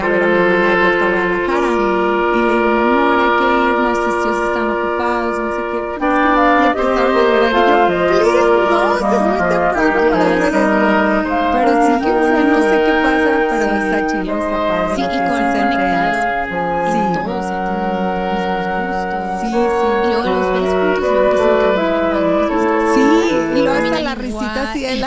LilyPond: <<
  \new Staff \with { instrumentName = "flute" } { \time 4/4 \tempo 4 = 80 c''2 d''2~ | d''1 | g''8 f''8 dis''4 f''8 dis''8 d''4 | dis''4 ais'4 dis''4 f''4 |
g''2. dis''4 | f''2 gis''4 fis''4~ | fis''2.~ fis''8 e''8 | d''4 e''8 d''8 cis''4 b'4 | }
  \new Staff \with { instrumentName = "oboe" } { \time 4/4 a'2 ais'2~ | ais'1 | d''4 c''2 ais'4 | dis'8 f'8 g'8 gis'8 ais'4 c''8 ais'8~ |
ais'2. c''4 | gis'2. ais'4~ | ais'2 cis''4 b'8 ais'8 | b'2 a'4. gis'8 | }
  \new Staff \with { instrumentName = "clarinet" } { \time 4/4 f'1~ | f'1 | d'4 g'4 f'2 | ais4 dis'2~ dis'8 d'8 |
dis'1 | cis'1~ | cis'2. fis'4~ | fis'4 e'2. | }
  \new Staff \with { instrumentName = "bassoon" } { \time 4/4 f2 ais2~ | ais1 | b4 c'8 ais8 a8 f8 ais8 gis8 | g8 f8 dis8 f8 g4 gis8 ais8 |
dis2. gis4 | cis2 f4 fis4~ | fis2 ais4 fis4 | b8 a8 gis4 a4 e4 | }
>>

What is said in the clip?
a ver a mi hermana de vuelta a Guadalajara. Sí. Y le digo, mi amor, hay que irnos, tus tíos están ocupados, no sé qué, pero es que... Y empezaron a llorar y yo, no, please, sí. no, es muy temprano Ya para hacer esto. Pero Pero sí, o sea, no sé qué pasa, pero Sí. está chilo, está padre Sí, lo que y con, sucede entre ellos. En todo, o sea, tienen unos mismos gustos. Sí, sí. Y luego los ves juntos y luego empiezan a caminar igual, ¿no los has visto? Sí, y luego hasta la risita así de igual.